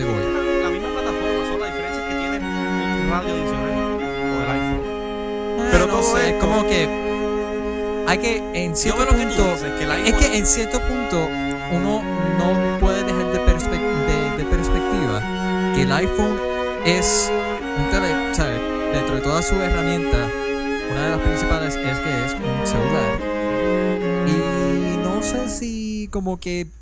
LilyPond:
<<
  \new Staff \with { instrumentName = "violin" } { \time 4/4 \tempo 4 = 75 cis''4 dis''4 f''4 fis''4 | dis''4 f''4 dis''2~ | dis''2. f''4 | fis''4 f''2 cis''4 |
dis''4 f''4 fis''2 | dis''4 f''4 fis''4 dis''4 | f''4 gis''4. fis''8 f''4 | dis''8 cis''8 c''4 cis''4 dis''4 | }
  \new Staff \with { instrumentName = "violin" } { \time 4/4 gis'2. ais'4 | gis'1~ | gis'1~ | gis'2. ais'4 |
fis'4 gis'4 fis'4 ais'4 | b'2 ais'4 gis'4~ | gis'1 | ais'4 gis'2. | }
  \new Staff \with { instrumentName = "viola" } { \time 4/4 f'4 dis'4 cis'2 | c'4 cis'4 c'2~ | c'2. cis'4 | dis'4 cis'2. |
b2 cis'4 fis'4~ | fis'4 gis'4 cis'4 dis'4 | cis'2 dis'4 cis'4 | ais4 dis'4 cis'2 | }
  \new Staff \with { instrumentName = "cello" } { \time 4/4 cis'4 c'4 cis'4 fis4 | gis4 cis4 gis2~ | gis2. cis'4 | c'4 cis'4 cis4 fis4 |
b4 gis4 ais4 fis4 | b4 gis4 ais4 c'4 | cis'2 c'4 cis'4 | g4 gis8 fis8 f8 cis8 gis,4 | }
>>